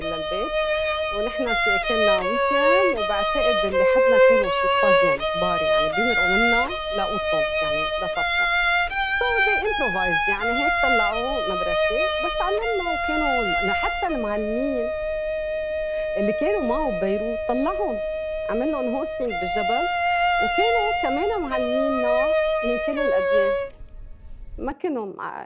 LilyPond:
\new Staff \with { instrumentName = "violin" } { \time 4/4 \tempo 4 = 81 dis''2 f''8 dis''8 cis''4 | dis''4 c''4 cis''4 dis''4 | f''4 dis''2 f''4 | g''4 gis''4 f''4 dis''4~ |
dis''4 f''2 dis''4~ | dis''1~ | dis''2 f''2~ | f''4 dis''2 cis''4 | }